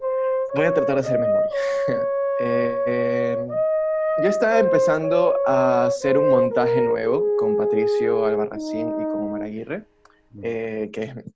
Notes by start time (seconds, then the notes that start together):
0.00 C5
0.49 C#5
1.02 D#5
1.51 C#5
3.49 D#5
4.49 C5
5.00 C#5
6.00 C5
6.50 A#4
7.01 G#4
8.51 D#4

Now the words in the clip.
voy a tratar de hacer memoria. eh, yo estaba empezando a hacer un montaje nuevo con Patricio Albarracín y con Omar Aguirre, eh, que es